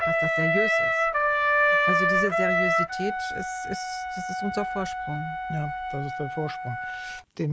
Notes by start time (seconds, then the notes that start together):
0.00 E5
1.13 D5
2.30 E5
2.88 F#5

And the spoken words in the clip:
dass das seriös ist. Also diese Seriosität ist, ist, das ist unser Vorsprung. Ja, das ist der Vorsprung, den